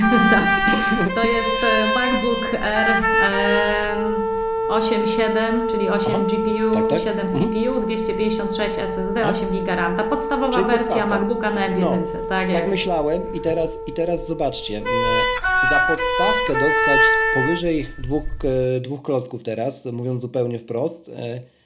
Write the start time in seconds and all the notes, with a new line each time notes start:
0.01 G4
1.08 C5
2.74 G4
3.01 A4
3.31 A#4
3.87 A4
14.84 B4
15.42 F#4
15.98 B4
16.53 A4